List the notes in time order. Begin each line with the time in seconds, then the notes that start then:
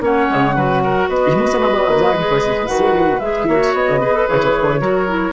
0.00 A#3 C#4 C#5 F#5
0.29 G#3
0.55 F#3 F#4 B4
0.83 A#4
1.08 B3 B4 D#5
1.87 A#3
2.13 G#3 G#4
2.66 D#3 F#4 F#5
3.19 G#3 G#4 E5
3.47 A#3 F#4 C#5
3.73 B3 D#5
4.00 G#4 B4
4.14 A4
4.27 E3 G#4 C#5
4.79 F#3 F#4 A#4
5.07 E4